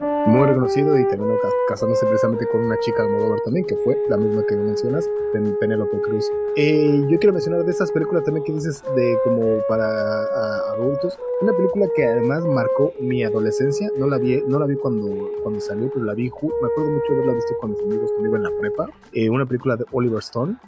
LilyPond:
\new Staff \with { instrumentName = "horn" } { \time 4/4 \tempo 4 = 102 d'4 g'4 b'4 c''4 | ais'2 gis'2~ | gis'1~ | gis'2. c''4 |
cis''2. b'4 | ais'4 c''4 gis'2~ | gis'1 | ais'2 gis'2 | }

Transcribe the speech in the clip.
Muy reconocido y terminó casándose precisamente con una chica de Almodóvar también, que fue la misma que mencionas, Penélope Cruz. Eh, yo quiero mencionar de esas películas también que dices de como para adultos, una película que además marcó mi adolescencia, no la vi, no la vi cuando, cuando salió, pero la vi, me acuerdo mucho de haberla visto con mis amigos cuando iba en la prepa, eh, una película de Oliver Stone.